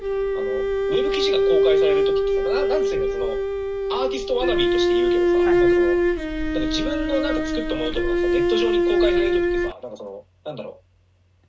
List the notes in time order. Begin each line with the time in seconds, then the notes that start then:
0.00 G4
4.42 F4
6.16 D#4
7.94 F4